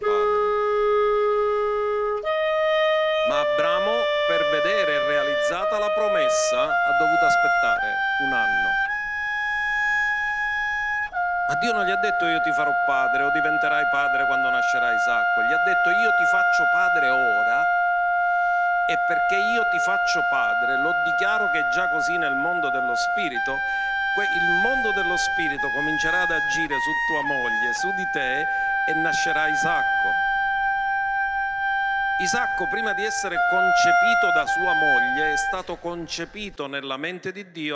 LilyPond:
\new Staff \with { instrumentName = "clarinet" } { \time 4/4 \tempo 4 = 54 gis'2 dis''4 d''4~ | d''4 dis''4 f''4 g''4 | gis''2 f''2~ | f''1~ |
f''1~ | f''4 g''2 gis''4 | ais''8 gis''8 g''2.~ | g''2 f''4 g''4 | }